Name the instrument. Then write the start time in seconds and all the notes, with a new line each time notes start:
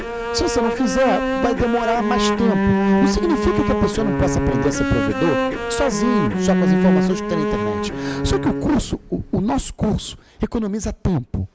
cello
0.00 A#3
0.77 C4
1.60 A#3
1.98 G#3
2.37 G3
3.14 G#3
3.97 C#3
4.74 C#4
5.11 C4
5.54 A#3
5.90 G#3
6.33 F#3
7.10 G#3
7.91 C#3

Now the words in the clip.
Se você não fizer, vai demorar mais tempo. Não significa que a pessoa não possa aprender a ser provedor sozinho, só com as informações que tem na internet. Só que o curso, o, o nosso curso, economiza tempo.